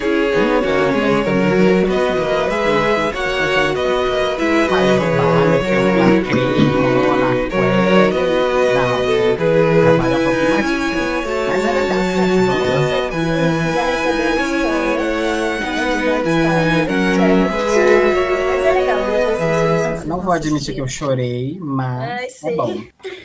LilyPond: <<
  \new Staff \with { instrumentName = "violin" } { \time 4/4 \tempo 4 = 96 cis''2. dis''4 | e''4 fis''4 dis''4 e''8 dis''8 | cis''2 b'2 | cis''4 dis''2 b'4 |
gis''2 a''2~ | a''4 gis''2. | fis''2 gis''4 fis''8 e''8~ | e''2 dis''4 e''4 | }
  \new Staff \with { instrumentName = "violin" } { \time 4/4 gis'4 fis'8 gis'8 ais'4 b'4~ | b'4 cis''4 b'2~ | b'4 ais'4 fis'2 | ais'4 b'4. a'8 gis'4 |
b'4 cis''2. | dis''4 b'2 cis''4~ | cis''4 b'2 ais'4 | b'4 cis''4. b'4. | }
  \new Staff \with { instrumentName = "viola" } { \time 4/4 e'8 dis'8 cis'4 fis'2 | gis'4 fis'2 e'8 fis'8 | gis'4 fis'8 e'8 dis'2 | fis'2. e'4~ |
e'2 fis'2~ | fis'4 e'2.~ | e'4 dis'4 e'8 dis'8 cis'4 | gis'4 fis'4. gis'16 a'16 gis'4 | }
  \new Staff \with { instrumentName = "cello" } { \time 4/4 cis'8 b8 ais8 gis8 fis4 b8 ais8 | gis4 ais4 b8 ais8 gis8 fis8 | e4 fis4 b,2 | fis4 b4 b,4 e4 |
e'8 dis'8 cis'8 b8 a8 gis8 fis4 | b4 e4 e'8 dis'8 cis'8 b8 | a4 b4 e4 fis4 | gis4 ais4 b4 e4 | }
>>